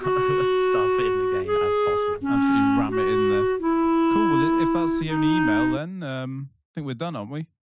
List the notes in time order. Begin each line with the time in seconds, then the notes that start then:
0.00 F#4
1.44 G#4
2.21 C#4
2.88 F#4
3.59 E4
5.05 D#4